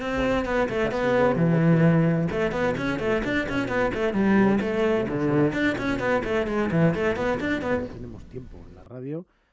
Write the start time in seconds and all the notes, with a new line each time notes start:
0.00 C4
0.45 B3
0.69 A3
0.91 B3
1.35 E3
2.31 A3
2.51 B3
2.77 C#4
2.99 A3
3.24 D4
3.48 C#4
3.68 B3
3.94 A3
4.13 G3
4.60 A3
5.08 D3
5.53 D4
5.78 C#4
5.99 B3
6.24 A3
6.47 G#3
6.71 E3
6.94 A3
7.16 B3
7.40 D4
7.62 B3